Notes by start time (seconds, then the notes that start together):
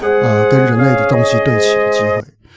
0.00 G#3 G#4 C5 F#5
0.74 C#4 C#5 F5
1.12 D#5
1.49 G#3 C5